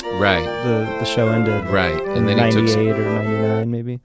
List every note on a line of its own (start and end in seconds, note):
0.00 0.81 A#3
0.00 0.60 F4
0.00 0.83 D5
0.00 0.42 A#5
0.45 1.25 G5
0.65 0.85 D4
0.81 1.21 A3
0.81 1.23 E4
0.81 1.43 C5
1.23 1.63 D3
1.23 1.63 F4
1.23 1.61 F5
1.45 1.65 B4
1.61 1.82 E3
1.61 2.64 G4
1.61 2.07 C5
1.61 2.02 E5
1.82 2.02 F3
2.03 2.83 G3
2.03 2.86 B4
2.03 2.83 D5
2.64 2.84 F4
2.83 3.04 C4
2.83 3.03 E4
2.83 3.23 G4
2.83 3.44 E5
3.03 3.24 B3
3.03 3.23 D4
3.23 3.63 A3
3.23 3.63 C4
3.23 3.63 A4
3.45 3.63 F#5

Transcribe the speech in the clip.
right the the show ended, right in and then he took ninety eight or ninety nine maybe.